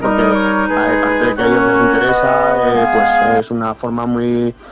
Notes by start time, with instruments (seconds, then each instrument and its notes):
0.00 bassoon G3, clarinet D#4, oboe A#4, flute D#5
0.33 flute C#5
0.67 bassoon G#3, oboe G#4, flute B4
1.35 bassoon A#3, clarinet C#4, oboe F#4, flute C#5
2.03 clarinet B3, bassoon B3, flute D#5
2.73 bassoon G#3, oboe G#4, flute F5